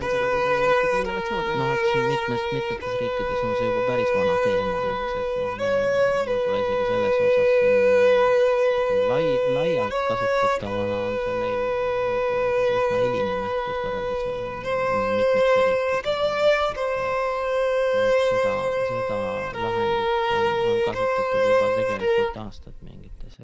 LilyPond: \new Staff \with { instrumentName = "violin" } { \time 4/4 \tempo 4 = 86 b'4. ais'2~ ais'8 | b'1 | cis''4 b'2.~ | b'2~ b'16 cis''4 b'8.~ |
b'1~ | b'4 c''2 d''4 | c''1 | ais'2 c''4. ais'8 | }